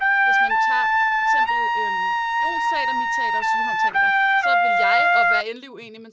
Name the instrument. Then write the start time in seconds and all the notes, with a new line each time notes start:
trumpet
0.00 G5
0.49 A5
1.46 A#5
3.41 A5
3.93 G5
4.43 F5